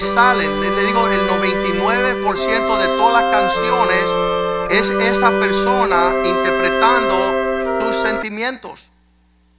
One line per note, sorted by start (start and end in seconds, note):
0.00 2.34 G3
0.00 3.52 G4
0.00 2.34 B4
0.00 2.34 D5
2.34 3.52 C4
2.34 4.69 C5
2.34 2.96 E5
2.96 3.54 F5
3.53 4.70 F3
3.53 4.68 A4
3.53 5.88 D5
4.68 5.88 G3
4.68 8.21 G4
4.68 5.87 B4
5.88 8.23 C4
5.88 7.65 C5
5.88 8.23 E5
7.65 8.23 A#4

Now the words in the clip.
salen. Le, digo, el 99% de todas las canciones es esa persona interpretando sus sentimientos.